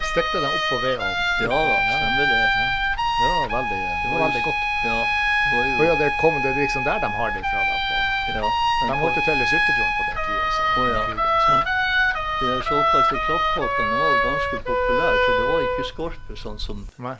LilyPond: \new Staff \with { instrumentName = "oboe" } { \time 4/4 \tempo 4 = 121 dis''2 f''4 g''4~ | g''2 ais''4 gis''4~ | gis''1~ | gis''2. g''4~ |
g''4 ais''4 gis''2~ | gis''8 dis''2 e''4 fis''8~ | fis''8 dis''4 e''4 dis''4 cis''8~ | cis''4. b'2~ b'8 | }